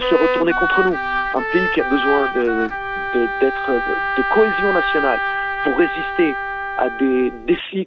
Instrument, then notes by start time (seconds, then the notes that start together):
oboe
0.00 B3
0.48 F#4
0.91 G4
1.37 A4
1.77 G4
2.45 F#4
2.69 G4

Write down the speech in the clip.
se retourner contre nous. Un pays qui a besoin de, de cohésion nationale pour résister à des défis